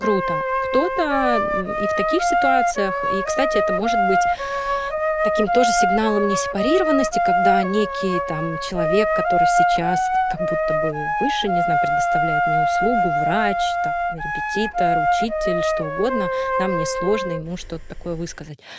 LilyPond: \new Staff \with { instrumentName = "flute" } { \time 4/4 \tempo 4 = 110 c''2 d''4 dis''4 | f''4 cis''4 dis''4 f''4 | cis''4 dis''4 f''4 cis''4 | dis''4 f''4 cis''2 |
dis''4 f''4 fis''4 dis''4 | gis''4 f''2.~ | f''2 gis''4 f''4 | dis''4 cis''8 c''2~ c''8 | }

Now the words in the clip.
круто. Кто-то и в таких ситуациях, и, кстати, это может быть таким тоже сигналом несепарированности, когда некий там человек, который сейчас как будто бы выше, не знаю, предоставляет мне услугу, врач, там, репетитор, учитель, что угодно, да, мне сложно ему что-то такое высказать.